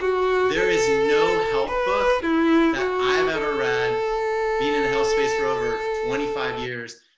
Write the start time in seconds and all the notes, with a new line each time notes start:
0.00 F#4
0.55 A4
1.67 B4
2.22 E4
2.77 F#4
3.33 A4